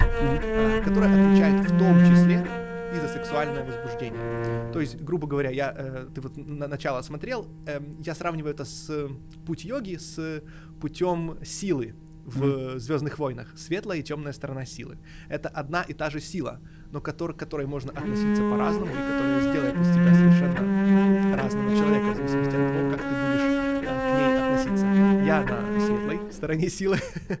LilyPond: \new Staff \with { instrumentName = "cello" } { \time 4/4 \tempo 4 = 73 ais8 a8 g4 f4 ais4~ | ais4 ais,4 dis2~ | dis1~ | dis1~ |
dis1~ | dis2 gis4 cis'4 | f4 g4 gis4 cis4 | cis'4 c'4 g4 gis4 | }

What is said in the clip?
mm-hmm. которая отвечает в том числе и за сексуальное возбуждение. То есть, грубо говоря, я, э, ты вот на начало смотрел, э, я сравниваю это с путь йоги с путем силы в mm. Звездных войнах. Светлая и темная сторона силы. Это одна и та же сила, но к которой, к которой можно относиться по-разному и которая сделает из тебя совершенно разного человека в зависимости от того, как ты будешь э, к ней относиться. Я на светлой стороне силы,